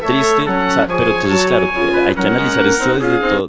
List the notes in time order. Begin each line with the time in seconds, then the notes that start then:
0.00 A3 A4 C#5 E5
0.45 F#3 C#4 A4 F#5
0.86 F3 G#4 C#5 G#5
1.26 F#3 F#4 A5
1.51 G#5
1.73 C#3 F4
1.92 B4
2.14 F#3 C#4 A#4 F#5
2.36 G#3
2.55 A#3
2.78 C4 D#4
2.99 C#4 F4 G#4 F5
3.21 C4 D#4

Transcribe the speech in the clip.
triste? O sea, pero entonces, claro, eh, hay que analizar esto desde todo,